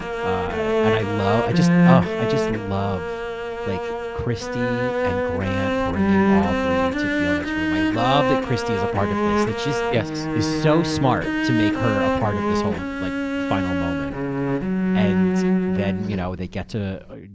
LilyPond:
\new Staff \with { instrumentName = "cello" } { \time 4/4 \tempo 4 = 119 ais4 a4 ais4 f4 | a4 ais2.~ | ais8. b2 c'4 g16~ | g8. c'4 d'4 dis'4 c'16~ |
c'8. ais4 gis4 ais4 dis16~ | dis2~ dis16 dis'4 c'8.~ | c'16 gis4 cis'2~ cis'8. | cis4 fis2. | }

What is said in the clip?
uh, and I love, I just, uh, I just love like Kristy and Grant bringing Aubrey to Fiona's room. I love that Kristy is a part of this. That just Yes. is so smart to make her a part of this whole like final moment. And then you know they get to uh,